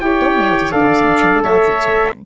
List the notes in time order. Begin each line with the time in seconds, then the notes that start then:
0.00 E4 G4 C#5 G5
0.71 D4 A4 D5 F5
1.42 A3 C#5 E5